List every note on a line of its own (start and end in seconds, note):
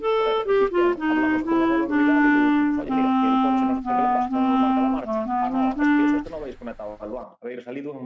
0.00 0.45 A4
0.45 0.69 G4
0.70 0.94 F4
0.97 1.43 D#4
1.43 1.87 E4
1.87 2.83 D4
2.87 3.82 C4
3.82 4.29 B3
4.29 5.01 C4
5.03 5.25 A3
5.25 5.49 B3
5.49 5.73 C4
5.75 6.23 D4